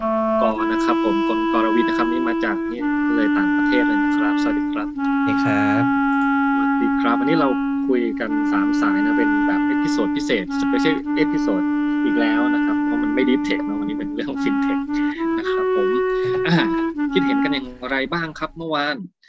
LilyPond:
\new Staff \with { instrumentName = "clarinet" } { \time 4/4 \tempo 4 = 109 a4 e'2.~ | e'4 d'2.~ | d'4 cis'2.~ | cis'2. d'4~ |
d'2. cis'4 | d'1~ | d'2 cis'4 d'8 e'8 | fis'2 e'8. d'16 cis'4 | }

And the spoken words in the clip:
กอนะครับ ผมกลกรวิทย์นะครับนี่มาจากนี่เลยต่างประเทศเลยนะครับ สวัสดีครับสวัสดีครับสวัสดีครับ วันนี้เรา คุยกันสามสายนะเป็นแบบ episode พิเศษ special episode อีกแล้วนะครับเพราะมันไม่ deep tech นะวันนี้เป็นเรื่องฟินเทค นะครับผมอ่าคิดเห็นกันอย่างไรบ้างครับเมื่อวาน